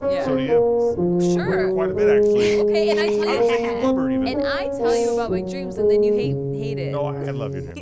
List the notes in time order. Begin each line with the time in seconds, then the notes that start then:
0.01 C#4
0.24 C4
0.47 A#3
0.97 F3
1.45 F#3
1.94 G#3
3.36 A#3
3.81 C4
4.33 C#4
4.79 A#3
5.28 F#3
5.77 G#3
6.22 C#3